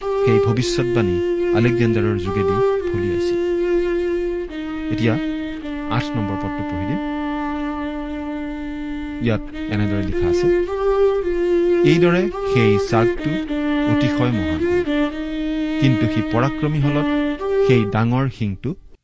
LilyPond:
\new Staff \with { instrumentName = "viola" } { \time 4/4 \tempo 4 = 107 g'4 f'2. | g'4 f'2. | dis'2 d'2~ | d'1~ |
d'4 dis'4 f'4 g'4 | f'2 g'4 f'8 dis'8 | d'4. dis'8 f'8 d'8 dis'4~ | dis'2 d'4 g'4 | }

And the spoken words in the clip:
সেই ভৱিষ্যৎবাণী আলেকজেণ্ডাৰৰ যোগেদি ফলিয়াইছিল এতিয়া আঠ নম্বৰ পদটো পঢ়ি দিম। ইয়াত এনেদৰে লিখা আছে এইদৰে সেই চাগটো অতিশয় মহান হল। কিন্তু সি পৰাক্ৰমী হলত সেই ডাঙৰ শিংটো